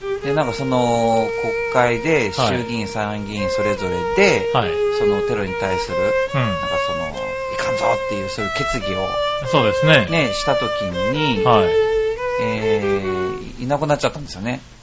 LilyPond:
\new Staff \with { instrumentName = "violin" } { \time 4/4 \tempo 4 = 143 g'8 gis'8 ais'2.~ | ais'1 | c''4 ais'2 gis'4~ | gis'4 ais'4 c''4 cis''4~ |
cis''4 c''2. | e''4 d''4. c''4. | d''2 c''8 ais'8 a'4~ | a'4 b'4 a'8 g'8 fis'4 | }